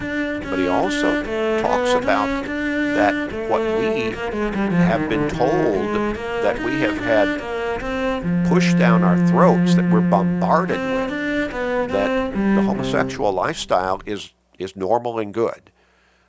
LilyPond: \new Staff \with { instrumentName = "cello" } { \time 4/4 \tempo 4 = 146 d'4 cis'4 d'4 a4 | b4 cis'4 d'2 | a2 ais8 gis8 g8 f8 | dis8 d8 dis4 gis4 ais4 |
dis'4 d'4 ais4 c'4 | f1~ | f2 c'4 d'4 | b4 c'4 g4 c4 | }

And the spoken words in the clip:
But he also talks about that what we have been told that we have had pushed down our throats, that we're bombarded with, that the homosexual lifestyle is, is normal and good.